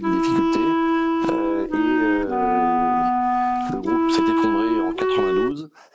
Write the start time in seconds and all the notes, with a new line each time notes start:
0.00 E4
1.68 D#4
2.27 B3
3.83 E4
4.95 F#4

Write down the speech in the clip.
des difficultés euh, et euh, le groupe s'est effondré en 92